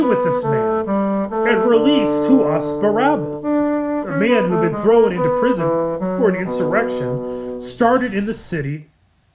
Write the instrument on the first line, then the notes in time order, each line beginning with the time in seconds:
bassoon
0.00 B3
0.41 A3
0.85 G3
1.30 A3
1.70 D3
3.41 D4
4.09 C#4
4.27 B3
4.49 A3
4.71 G#3
4.88 A#3
5.15 B3
5.56 E3
5.99 F#3
6.43 B2